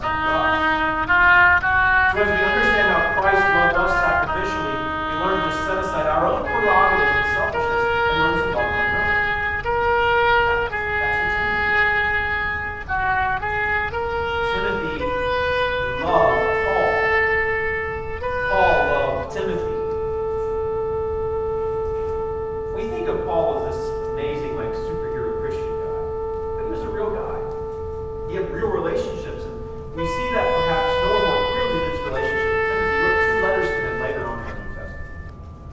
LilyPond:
\new Staff \with { instrumentName = "oboe" } { \time 4/4 \tempo 4 = 56 dis'4 f'8 fis'8 gis'4 g'8 f'8 | dis'2 gis'4 ais'4 | gis'4 ais'4 gis'2 | fis'8 gis'8 ais'4 b'4 a'4~ |
a'4 b'4 a'2~ | a'1~ | a'1 | b'2 a'2 | }